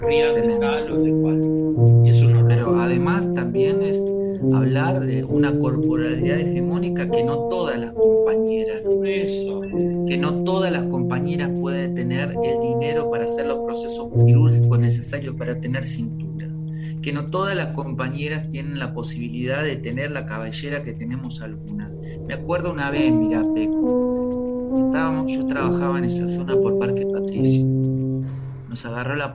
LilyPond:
\new Staff \with { instrumentName = "tuba" } { \time 4/4 \tempo 4 = 68 ais4 dis4 ais,4 f4 | g4 c4 d8 dis8 f4 | ais4 a4 g4 f4~ | f2 ais2 |
ais,4 dis2.~ | dis1~ | dis2 dis'4 b4 | c'4 f4 g4 c4 | }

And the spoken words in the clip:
rían de tal o de cual. Y es un horror. Pero además también es hablar de una corporalidad hegemónica que no todas las compañeras lo Eso. Que no todas las compañeras pueden tener el dinero para hacer los procesos quirúrgicos necesarios para tener cintura. Que no todas las compañeras tienen la posibilidad de tener la cabellera que tenemos algunas. Me acuerdo una vez, mira, Peco, estábamos, yo trabajaba en esa zona por Parque Patricio. Nos agarró la